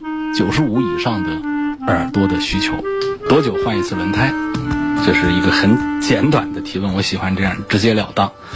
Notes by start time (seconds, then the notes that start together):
0.00 D#4
0.71 F4
1.05 D#4
1.40 D4
1.78 C4
2.10 D4
2.49 D#4
2.81 G4
3.20 G#4
3.51 G4
3.70 F4
3.89 D#4
4.61 D4